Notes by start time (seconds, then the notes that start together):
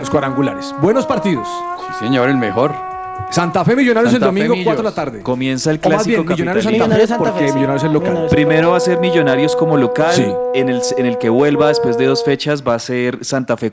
0.00 C#4
0.90 D#4
1.34 F4
1.79 F#4
3.56 E4
7.07 D#4
7.96 B3
11.49 A#3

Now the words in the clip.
Los cuadrangulares. Buenos partidos. Sí, señor, el mejor. Santa Fe Millonarios Santa el domingo, Fe, 4 de la tarde. Comienza el o más clásico bien, Millonarios Santa Millonarios Santa porque Fe, sí. Millonarios es el local. Millonarios. Primero va a ser Millonarios como local, Sí. en, el, en el que vuelva después de dos fechas va a ser Santa Fe